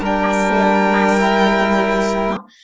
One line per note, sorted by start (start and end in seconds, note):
0.00 2.36 G3
0.00 1.17 D4
0.00 2.35 A#4
0.00 2.37 G5
1.17 2.35 E4